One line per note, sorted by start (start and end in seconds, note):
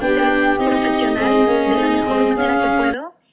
0.00 0.58 B3
0.00 0.59 D4
0.00 1.16 G4
0.00 0.58 G5
0.58 1.17 C4
0.58 1.16 D#4
0.58 2.34 D#5
1.16 1.46 G#3
1.16 1.46 C4
1.16 2.93 G#4
1.46 1.74 A#3
1.46 1.76 C#4
1.74 2.03 C4
1.74 2.05 D#4
2.05 2.34 G#3
2.05 2.34 C4
2.34 2.93 C#4
2.34 2.94 C#4
2.34 2.94 F5